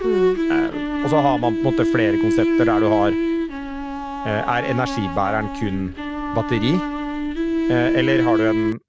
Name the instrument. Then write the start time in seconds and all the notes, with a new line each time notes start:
viola
0.00 F#4
0.35 E4
0.72 D4
1.42 E4
3.49 C#4
5.97 D4
7.35 E4